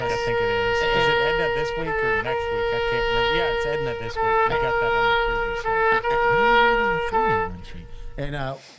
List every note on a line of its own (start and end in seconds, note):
0.00 1.85 A#4
1.85 2.23 A4
2.25 4.12 A#4
4.15 4.50 A4
4.50 5.62 A#4
5.64 6.01 A4
6.03 7.11 A#4
7.11 7.49 A4